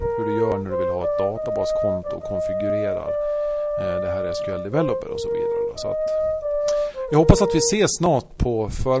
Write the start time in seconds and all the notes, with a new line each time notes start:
0.00 A#4
0.69 C5
1.00 D5
1.35 D#5
2.03 D5
2.20 D#5
3.04 D5
4.71 C5
5.07 A#4
5.75 D#5
6.42 D5
6.94 C5
7.08 A#4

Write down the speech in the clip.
hur du gör när du vill ha ett databaskonto och konfigurerar eh, det här SQL Developer och så vidare. Så att jag hoppas att vi ses snart på